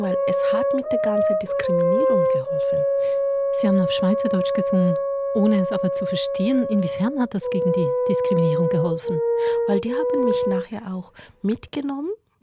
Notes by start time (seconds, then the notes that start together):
0.00 C#5
0.83 D#5
1.45 C#5
1.63 C5
2.44 C#5
7.40 B4
9.03 A#4
9.85 B4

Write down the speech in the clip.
weil es hat mit der ganzen Diskriminierung geholfen. Sie haben auf Schweizerdeutsch gesungen, ohne es aber zu verstehen. Inwiefern hat das gegen die Diskriminierung geholfen? Weil die haben mich nachher auch mitgenommen